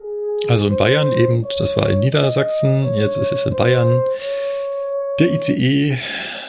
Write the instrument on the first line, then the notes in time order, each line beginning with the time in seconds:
horn
0.00 G#4
0.68 C5
1.41 C#5
2.12 D#5
2.81 C#5
3.50 C5
4.18 C#5